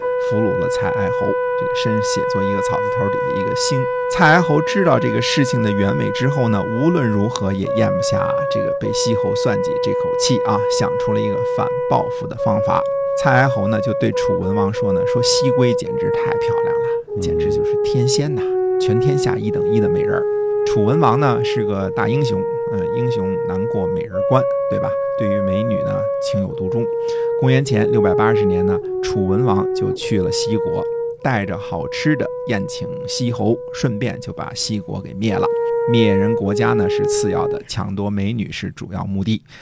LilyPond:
\new Staff \with { instrumentName = "horn" } { \time 4/4 \tempo 4 = 51 b'1~ | b'2~ b'8 cis''4 b'8~ | b'2~ b'8 cis''4. | b'16 ais'16 b'4 ais'4 gis'4 fis'8~ |
fis'8 gis'2 ais'4.~ | ais'8 cis''2 ais'4 gis'8~ | gis'8 fis'4 ais'4 b'4.~ | b'2 ais'4 gis'4 | }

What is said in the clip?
俘虏了蔡哀侯，这个“申”写作一个草字头底下一个“心”。蔡哀侯知道这个事情的原委之后呢，无论如何也咽不下这个被西侯算计这口气啊，想出了一个反报复的方法。蔡哀侯呢就对楚文王说呢：“说西归简直太漂亮了，简直就是天仙呐，全天下一等一的美人儿。”楚文王呢是个大英雄，嗯、英雄难过美人关，对吧？对于美女呢情有独钟。公元前六百八十年呢，楚文王就去了西国，带着好吃的宴请西侯，顺便就把西国给灭了。灭人国家呢是次要的，抢夺美女是主要目的。